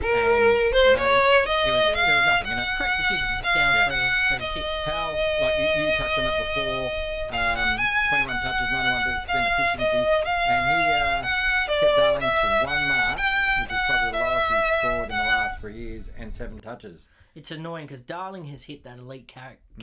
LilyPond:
\new Staff \with { instrumentName = "violin" } { \time 4/4 \tempo 4 = 123 ais'4. c''8 cis''4 dis''4 | f''4 fis''2 f''4 | fis''4 dis''2.~ | dis''2. f''8 fis''8 |
gis''4 fis''2 f''4 | dis''4 f''2 fis''4 | d''4 e''4 fis''4 g''4 | fis''4 e''2 fis''4 | }